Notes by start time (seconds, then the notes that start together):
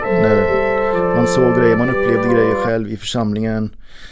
0.00 A3 A4 C5 E5
0.47 G3
0.91 F3 D5
1.83 G3 G4 B4
2.26 F4